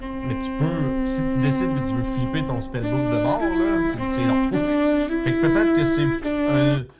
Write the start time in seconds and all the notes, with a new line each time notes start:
0.00 C4
2.82 D4
3.40 E4
3.98 C4
4.52 D4
5.09 E4
6.23 D4